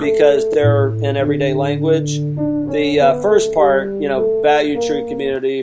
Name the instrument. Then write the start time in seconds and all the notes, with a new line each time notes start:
tuba
0.00 A3
0.62 A2
1.18 D3
2.37 D4
2.67 C#4
2.99 B3
3.27 A3
3.57 G3
4.16 A3
4.74 A#3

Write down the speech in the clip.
because they're in everyday language. The uh, first part, you know, value true community,